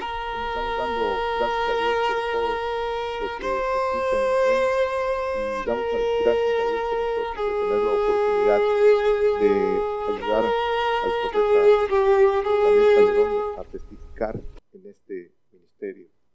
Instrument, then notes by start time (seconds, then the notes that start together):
violin
0.00 A#4
3.41 C5
5.66 A#4
7.35 G#4
10.20 A#4
11.32 G#4
11.89 G4
12.43 G#4